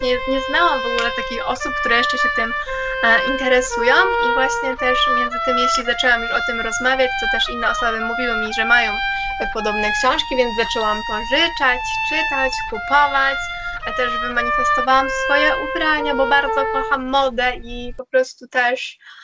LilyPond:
\new Staff \with { instrumentName = "oboe" } { \time 4/4 \tempo 4 = 113 c''2. d''4~ | d''4 c''2 ais'4~ | ais'4 d''4 e''4 f''4~ | f''4 g''4 dis''4 f''4 |
g''2 gis''4 ais''4~ | ais''2 a''2 | f''2 dis''4 d''4 | c''2 ais'4 a'4 | }